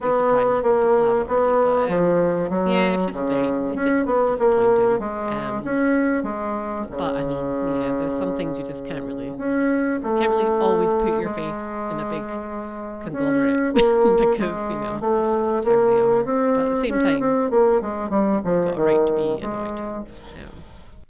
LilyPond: \new Staff \with { instrumentName = "bassoon" } { \time 4/4 \tempo 4 = 96 b4 ais4 b4 f4 | fis4 cis4 cis'8 b8 ais4 | gis4 cis'4 gis4 cis4~ | cis2. cis'4 |
a2 gis2~ | gis4 cis'4 ais4 gis4 | a4 ais4 c'4 cis'8 c'8 | ais8 gis8 g8 f8 dis4 gis4 | }